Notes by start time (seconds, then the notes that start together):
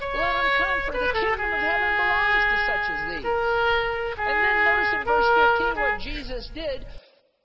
0.00 C#5
0.93 B4
1.13 A4
1.37 G#4
3.23 A#4
4.17 G#4
5.05 A#4
5.75 G#4